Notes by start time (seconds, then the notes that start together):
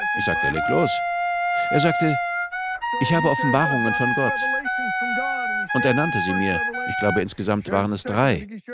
0.00 G#5
0.54 F5
2.51 F#5
2.81 A#5
3.58 G#5
4.63 F#5
5.67 G#5
6.72 F#5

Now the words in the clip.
Ich sagte, leg los. Er sagte, ich habe Offenbarungen von Gott. Und er nannte sie mir. Ich glaube, insgesamt waren es drei.